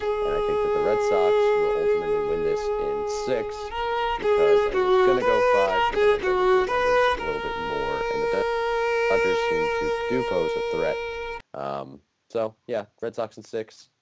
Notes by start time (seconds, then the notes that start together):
0.00 G#4
3.70 A#4
4.22 G#4
4.73 F#4
5.20 B4
5.68 A#4
5.94 G#4
6.22 F#4
6.67 B4
7.18 A#4